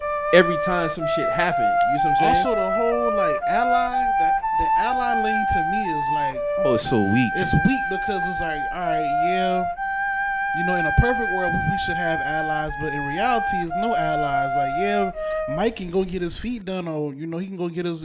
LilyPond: \new Staff \with { instrumentName = "flute" } { \time 4/4 \tempo 4 = 123 d''2 e''4 f''4 | g''4 e''4 d''4 f''4 | g''4 a''4 g''2 | a''4 d''4 g''2~ |
g''2 f''2 | g''1~ | g''2 gis''4 g''4 | f''2. dis''4 | }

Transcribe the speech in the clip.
every time some shit happen. You see what I'm saying? Also, the whole like ally that the ally lane to me is like oh, it's so weak. it's weak because it's like, all right, yeah, you know, in a perfect world, we- we should have allies, but in reality, it's no allies. Like, yeah, Mike can go get his feet done, or you know, he can go get his,